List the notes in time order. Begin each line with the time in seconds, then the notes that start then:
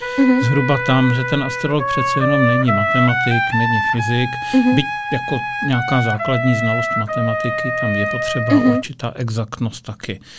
0.00 B4
1.78 C#5
2.20 D5
2.66 E5
3.08 F#5
3.30 G5
3.51 A5
3.97 G#5
5.72 F#5
6.18 E5
7.07 D#5